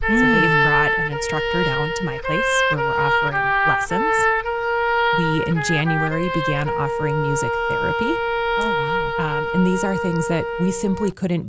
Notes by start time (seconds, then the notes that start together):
0.02 A4
1.11 A#4
2.23 C5
2.76 A#4
3.31 G4
3.89 A4
4.43 A#4
5.55 G#4
5.85 G4
6.10 C5
6.65 A#4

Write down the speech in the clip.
So, they've brought an instructor down to my place where we're offering lessons we in January began offering music therapy. Oh, wow. Um, and these are things that we simply couldn't